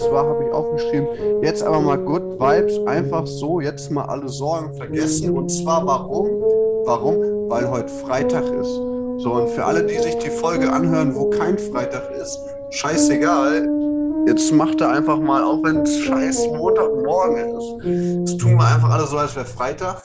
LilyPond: \new Staff \with { instrumentName = "tuba" } { \time 4/4 \tempo 4 = 101 ais2 gis4 fis4 | gis4 cis2.~ | cis16 dis8 f4 fis8 gis8 a4 gis16~ | gis8. cis'4 b2 ais16~ |
ais16 gis8 ais4 c'4 gis4 cis'16~ | cis'4.~ cis'16 d'2 dis'16~ | dis'2~ dis'8 d'8 c'8 ais8 | a4 ais4 f4 ais,4 | }